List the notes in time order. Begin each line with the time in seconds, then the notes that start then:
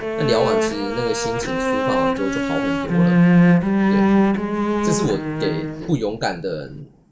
0.00 A3
0.71 A#3
1.46 C4
2.16 C#4
2.89 F3
3.62 G3
4.36 G#3
5.09 D#3